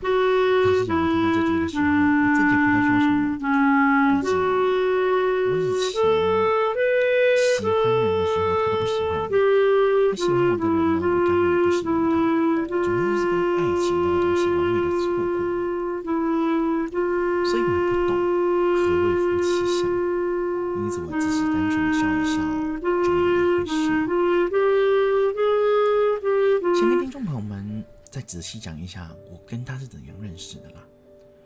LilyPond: \new Staff \with { instrumentName = "clarinet" } { \time 4/4 \tempo 4 = 71 fis'4 e'4 d'2 | cis'4 fis'2 a'4 | b'4 a'2 g'4 | f'8 e'8 f'4 e'4 f'4~ |
f'2. e'4 | f'1~ | f'4 dis'2 f'4 | dis'8 f'8 g'4 gis'4 g'8 f'8 | }